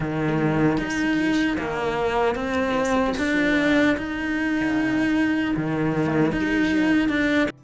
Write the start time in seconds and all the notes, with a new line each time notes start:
0.00 D#3
0.78 D#4
1.58 A#3
2.35 C4
3.18 D4
3.97 D#4
5.56 D#3
6.32 D#4
7.08 D4